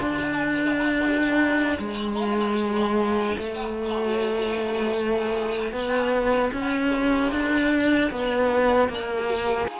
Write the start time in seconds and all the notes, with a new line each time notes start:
0.00 D4
1.79 G#3
3.37 A3
5.72 B3
6.52 C#4
7.31 D4
8.11 B3
8.89 A#3